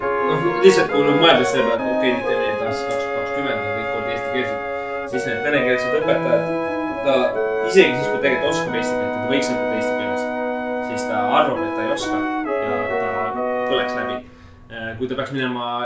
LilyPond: <<
  \new Staff \with { instrumentName = "trumpet" } { \time 4/4 \tempo 4 = 135 cis''2 f''4 fis''8 ais''8 | gis''2 f''2~ | f''2.~ f''8 fis''8~ | fis''8 dis''4 gis''2~ gis''8~ |
gis''8 fis''2 gis''4 fis''8~ | fis''1~ | fis''2 gis''4 fis''4 | e''2 dis''2 | }
  \new Staff \with { instrumentName = "horn" } { \time 4/4 gis'4 ais'4 b'4 cis''4 | dis''8. cis''16 c''4 cis''2~ | cis''1~ | cis''8 b'2. cis''8~ |
cis''4. b'2~ b'8~ | b'1~ | b'1 | cis''2 b'2 | }
  \new Staff \with { instrumentName = "trombone" } { \time 4/4 f'4. fis'8 gis'4 fis'8 f'8 | dis'4 gis'2.~ | gis'2.~ gis'8 fis'8~ | fis'4. e'2~ e'8~ |
e'4. dis'4 e'4 dis'8~ | dis'1~ | dis'2 e'4 fis'4 | gis'4 fis'2. | }
  \new Staff \with { instrumentName = "tuba" } { \time 4/4 cis'8 c'8 ais4 gis4 ais4 | c'4 ais8 gis8 cis'2~ | cis'2.~ cis'8 ais8~ | ais8 b4 e4 e'8 dis'8 cis'8 |
b8 a4 b8 gis8 fis8 e8 b8~ | b1~ | b2 e'4 dis'4 | cis'8 b8 ais4 b2 | }
>>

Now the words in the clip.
noh, lihtsalt kui nagu mõeldes selle peale, et okei okay,, nüüd teeme nii, et aastast kaks tuhat kakskümmend on kõik koolid eestikeelsed. siis need venekeelsed õpetajad, ta isegi siis, kui tegelikult oskab eesti keelt ja ta võiks õpetada eesti keeles, siis ta arvab, et ta ei oska ja ta põleks läbi. kui ta peaks minema